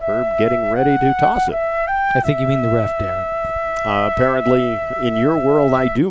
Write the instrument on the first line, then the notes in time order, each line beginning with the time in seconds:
flute
0.00 E5
0.75 F#5
1.51 E5
1.86 G5
2.23 E5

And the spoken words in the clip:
Herb getting ready to toss it. I think you mean the ref, Daryn. Uh, apparently, in your world, I do